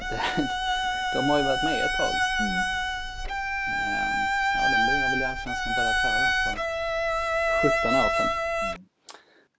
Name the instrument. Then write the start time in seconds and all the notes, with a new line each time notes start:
violin
0.00 F#5
3.28 G5
5.46 F#5
6.57 E5